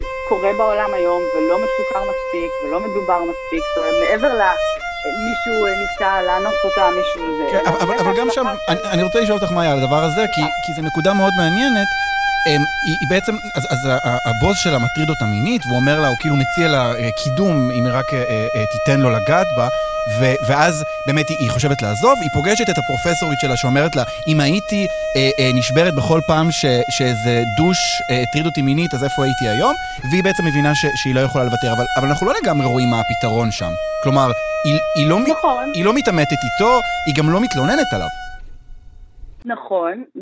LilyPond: \new Staff \with { instrumentName = "violin" } { \time 4/4 \tempo 4 = 50 c''2. d''8 dis''8 | f''4 d''4 ais'4 dis''4 | f''4 g''2 f''4~ | f''4 g''8 f''8 dis''2~ |
dis''2 f''2 | dis''2 f''2 | fis''4 gis''4 fis''4 f''4 | dis''2 f''4 fis''4 | }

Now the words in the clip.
קורה בעולם היום, ולא מסוכר מספיק, ולא מדובר מספיק. זאת אומרת, מעבר ל... מישהו ניסה לאנוס אותה, מישהו זה... כן, אבל, אבל, גם שם, של- אני, אני רוצה לשאול אותך, מאיה, על הדבר הזה, כי, כי זו נקודה מאוד מעניינת. אמ, היא, היא בעצם, אז, אז הבוס שלה מטריד אותה מינית, והוא אומר לה, הוא כאילו מציע לה אה, קידום, אם היא רק אה, אה, אה, תיתן לו לגעת בה, ו, ואז באמת היא, היא חושבת לעזוב, היא פוגשת את הפרופסורית שלה שאומרת לה, אם הייתי אה, אה, נשברת בכל פעם ש, שאיזה דוש אה, הטריד אותי מינית, אז איפה הייתי היום? והיא בעצם מבינה ש, שהיא לא יכולה לוותר, אבל, אבל אנחנו לא לגמרי רואים מה הפתרון שם. כלומר, היא, היא, לא, נכון. היא לא מתעמתת איתו, היא גם לא מתלוננת עליו. נכון,